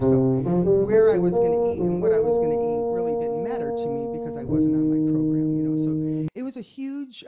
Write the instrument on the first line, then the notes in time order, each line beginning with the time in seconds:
tuba
0.00 C3
0.45 F3
0.64 G3
0.90 A3
1.13 F3
1.32 A#3
1.79 F3
2.00 A3
2.22 A#3
4.48 D#3